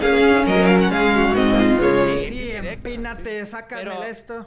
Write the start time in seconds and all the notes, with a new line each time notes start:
0.00 C#4 G#4 F5
0.44 F#3 A#4 D#5
0.66 F5
0.81 F#5
0.89 G#3 G#4 F5
1.14 F#4
1.31 G#2 C4 D#5
1.57 F4
1.79 C#3 G#3 C#5